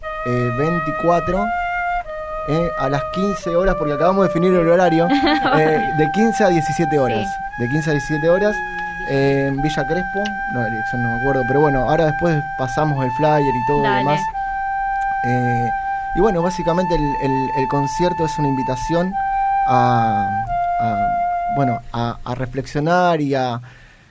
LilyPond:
\new Staff \with { instrumentName = "flute" } { \time 4/4 \tempo 4 = 88 dis''2 f''4 dis''4~ | dis''4 d''2 g''4~ | g''2. gis''4~ | gis''2 g''2~ |
g''2. a''4~ | a''4 g''2. | a''1 | g''2 f''2 | }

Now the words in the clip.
eh, 24 eh, a las 15 horas, porque acabamos de definir el horario, eh, de 15 a 17 horas. De 15 a 17 horas en Villa Crespo, no, la dirección no me acuerdo, pero bueno, ahora después pasamos el flyer y todo lo demás. Eh, y bueno, básicamente el, concierto es una invitación a, bueno, a, reflexionar y a,